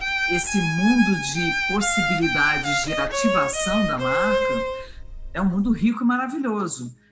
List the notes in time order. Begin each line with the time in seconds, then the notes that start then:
0.00 G5
0.46 G#5
1.34 G5
1.80 F5
2.21 G5
2.64 F5
2.87 D#5
3.11 C#5
3.53 D#5
3.99 C5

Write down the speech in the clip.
esse mundo de possibilidades de ativação da marca é um mundo rico e maravilhoso.